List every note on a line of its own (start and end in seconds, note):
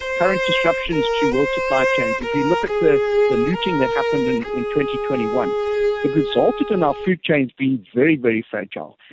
0.00 0.87 C5
0.91 1.32 A#4
1.32 2.20 C5
2.22 2.66 A#4
2.68 3.53 G#4
3.53 4.41 A#4
4.43 7.07 G#4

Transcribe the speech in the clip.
current disruptions to world supply chains, if you look at the, the looting that happened in, in 2021, it resulted in our food chains being very, very fragile.